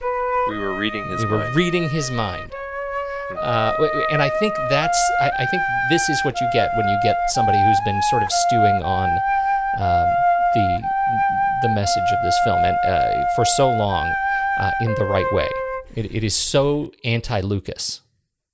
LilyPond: \new Staff \with { instrumentName = "flute" } { \time 4/4 \tempo 4 = 121 b'4 dis''2.~ | dis''4 cis''4.~ cis''16 dis''4~ dis''16~ | dis''4.~ dis''16 f''4 g''4~ g''16~ | g''8. f''2 g''4 gis''16~ |
gis''8. f''4 g''2 f''16~ | f''4.~ f''16 g''2 f''16~ | f''1 | g''2 c''2 | }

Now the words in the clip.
We were reading his we were mind. reading his mind. Uh, w- w- and I think that's I, I think this is what you get when you get somebody who's been sort of stewing on um, the the message of this film and uh, for so long uh, in the right way. It, it is so anti Lucas.